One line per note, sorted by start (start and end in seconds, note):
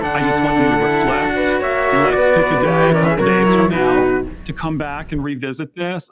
0.00 1.07 D3
0.00 0.80 D4
0.00 1.32 A4
0.00 1.61 F#5
0.82 1.08 E4
1.08 1.60 D4
1.08 2.64 F#4
1.35 1.59 B4
1.59 2.13 A#3
1.59 2.12 C#5
1.59 2.11 E5
2.11 2.64 B3
2.11 2.93 B4
2.11 2.64 D5
2.64 3.17 E3
2.64 2.91 G4
2.64 2.90 C#5
2.91 3.18 C#4
2.91 3.06 A#4
2.91 3.04 D5
3.04 3.17 G#4
3.04 3.17 E5
3.17 3.71 F#3
3.17 3.45 F#4
3.17 3.69 A#4
3.17 3.72 C#5
3.45 3.69 E4
3.69 4.25 B2
3.69 4.22 D#4
3.69 4.25 F#4
3.69 4.25 B4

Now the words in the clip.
I just want you to reflect. Let's pick a oh. day a couple days from now to come back and revisit this.